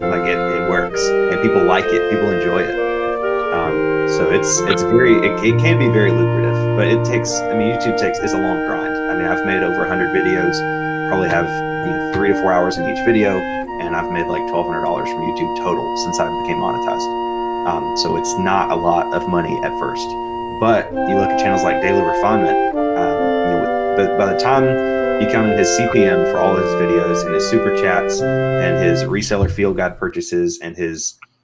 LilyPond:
<<
  \new Staff \with { instrumentName = "flute" } { \time 4/4 \tempo 4 = 66 f''4 dis''2 d''4 | c''2 ais'2 | f''4 g''2.~ | g''2~ g''8 gis''8 ais''4~ |
ais''1~ | ais''2. g''4 | a''8 g''8 f''2 e''4 | f''8 e''8 d''2 e''4 | }
  \new Staff \with { instrumentName = "clarinet" } { \time 4/4 a'4 ais'4 c''4. ais'8~ | ais'4 a'4 f'2 | ais'1~ | ais'2 c''4 d''4~ |
d''1~ | d''2. c''4~ | c''4 d''2 c''4~ | c''2 b'4 c''4 | }
  \new Staff \with { instrumentName = "horn" } { \time 4/4 c'4 g'4 f'4. g'16 gis'16 | g'4 f'8 dis'8 d'2~ | d'4 dis'2.~ | dis'2. f'4~ |
f'1~ | f'2. e'4 | f'8 g'8 a'4 g'2 | f'8 g'8 a'4 g'2 | }
  \new Staff \with { instrumentName = "tuba" } { \time 4/4 f4 g4 a4 ais4 | dis4 f4 ais,2 | ais4 dis'2 dis4~ | dis4 dis'8 d'8 c'4 ais4~ |
ais1~ | ais2. c'4 | f'8 e'8 d'8 c'8 b4 c'8 b8 | a8 g8 f4 g4 c4 | }
>>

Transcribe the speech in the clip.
Like it it works and people like it. People enjoy it. Um so it's it's very it, it can be very lucrative, but it takes I mean YouTube takes it's a long grind. I mean I've made over 100 videos, probably have you know 3 to 4 hours in each video and I've made like twelve hundred dollars from YouTube total since I became monetized. Um, so it's not a lot of money at first, but you look at channels like Daily Refinement. Um, you know, with, but by the time you count in his CPM for all of his videos and his super chats and his reseller field guide purchases and his